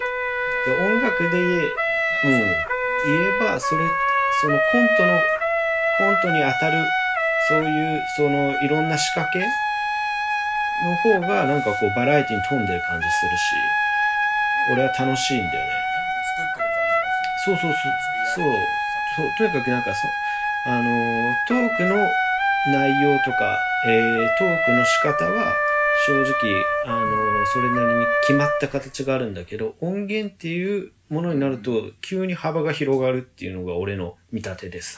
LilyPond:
\new Staff \with { instrumentName = "trumpet" } { \time 4/4 \tempo 4 = 67 b'2 e''4 b'4 | cis''4 dis''4 e''4 fis''4 | e''8 fis''2 gis''4.~ | gis''8 fis''2 gis''4.~ |
gis''8 fis''2 e''8 fis''4~ | fis''8 gis''2.~ gis''8 | e''8 fis''8 g''4 fis''4 e''4 | d''2 cis''4 d''4 | }